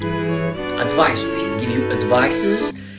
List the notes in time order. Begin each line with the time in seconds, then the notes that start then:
0.00 E3 E4 G#4 B4
0.27 C#5
0.53 B3 D4 F#4 D5
0.80 G#4
1.07 C#4 E4 A4 C#5
1.63 D#4 F#4 B4
2.18 E4
2.46 G#4
2.58 D4